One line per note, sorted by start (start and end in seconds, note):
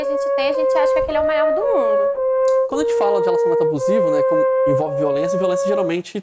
0.00 0.53 C#5
0.53 1.07 C5
1.08 1.60 D#5
1.60 2.14 C#5
2.15 2.68 C5
2.70 3.77 A#4
3.77 4.84 C5
4.85 5.92 C#5